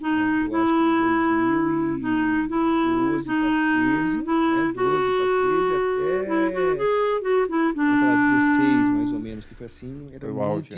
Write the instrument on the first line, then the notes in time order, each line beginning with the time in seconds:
clarinet
0.00 D#4
0.49 E4
1.99 D#4
2.48 E4
3.25 D#4
4.23 E4
4.74 F#4
6.25 E4
6.52 F#4
6.75 G#4
7.21 F#4
7.48 E4
7.74 D4